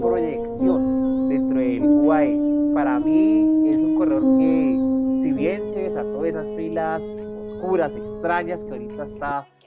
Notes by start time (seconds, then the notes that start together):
0.00 A#3
0.58 C4
1.79 D4
3.00 D#4
4.19 C4
5.36 G#3